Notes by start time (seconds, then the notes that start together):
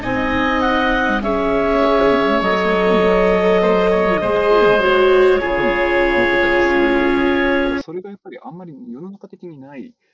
0.00 C4 D#4 D#5 G#5
0.60 F#5
1.21 C#4 G#4 C#5 E5
2.41 F#3 A4 D#5
3.61 C5
3.90 C#5
4.21 G#3 G#4 C5
4.79 F#4 C#5
5.40 C#3 F4 G#4
6.63 C#4